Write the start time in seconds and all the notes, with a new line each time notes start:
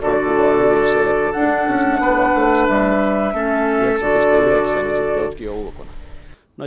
0.00 D3 F#4 A4 D5
1.32 D4 F#5
1.67 C#4
1.99 B3 B4
2.34 A3
2.66 G3 E5
3.32 A3 C#4 A4
4.00 D3 F#4 D5